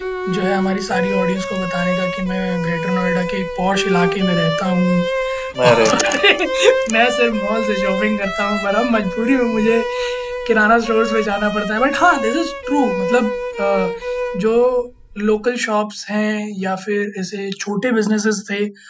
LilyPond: \new Staff \with { instrumentName = "violin" } { \time 4/4 \tempo 4 = 133 fis'2 b'4 cis''4~ | cis''4 b'2.~ | b'16 g'4 d''4 c''4.~ c''16~ | c''16 d''2 c''4 d''8.~ |
d''16 c''2 e''4 d''8 c''16 | b'1 | cis''4 dis''4 cis''2 | b'2 ais'4 b'4 | }